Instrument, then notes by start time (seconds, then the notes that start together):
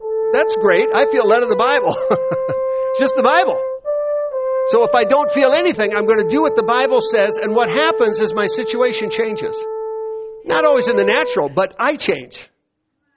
horn
0.00 A4
1.42 B4
1.91 C5
3.84 D5
4.32 C5
4.78 D5
5.73 A4
10.47 B4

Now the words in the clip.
That's great. I feel led of the Bible. it's just the Bible. So if I don't feel anything, I'm going to do what the Bible says, and what happens is my situation changes. Not always in the natural, but I change.